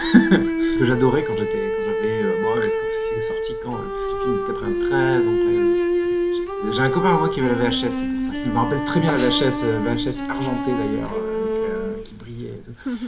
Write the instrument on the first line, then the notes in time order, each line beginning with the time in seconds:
viola
0.00 E4
0.92 A4
3.72 G4
4.62 F4
6.46 G4
7.38 C4
8.31 D4
10.15 C#4
11.10 A3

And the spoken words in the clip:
que j'adorais quand j'étais quand j'avais bon quand c'est sorti quand puisque le film est de 93 donc là j'ai- un copain à moi qui avait la VHS c'est pour ça. Je me rappelle très bien la VHS euh, VHS argentée d'ailleurs euh, euh, qui brillait et tout.